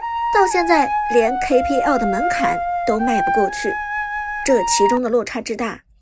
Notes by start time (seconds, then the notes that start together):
0.00 A#5
0.50 G#5
1.24 F#5
1.49 F5
2.98 G5
3.46 G#5
4.47 A#5